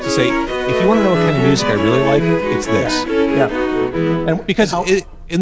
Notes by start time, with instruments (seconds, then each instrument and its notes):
0.00 cello C#4, viola E4, violin G#4 C#5
0.28 violin A#4
0.46 cello B3, viola F#4, violin B4 D#5
0.68 cello A3
0.91 cello G#3, viola E4, violin E5
1.12 cello E3, viola D4, violin G#4
1.33 cello F#3, viola C#4, violin A4
1.55 cello G#3, viola B3, violin B4 D5
1.75 cello A3, viola C#4, violin E4 C#5
1.88 viola D4
1.99 viola E4, violin A4
2.18 cello E3, violin G#4 B4
2.40 cello G#3, viola D#4, violin F#4
2.63 cello A3, viola C#4, violin E4 C#5
2.83 cello B3, violin D#4 B4, viola D#4
3.03 cello C#4, violin C#4 A4, viola E4
3.29 cello A3, violin G#4
3.48 cello B3, viola B3, violin D#4 F#4
3.71 cello B2, viola A3
3.91 cello E3, viola G#3, violin B3 E4